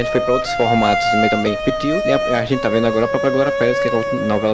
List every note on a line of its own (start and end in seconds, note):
0.00 0.44 D#5
0.44 1.45 F5
1.45 2.46 D#5
2.51 4.52 C#5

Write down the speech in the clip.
Ele foi pra outros formatos e também repetiu. E a, a gente tá vendo agora a própria Glória Pérez, que é a novela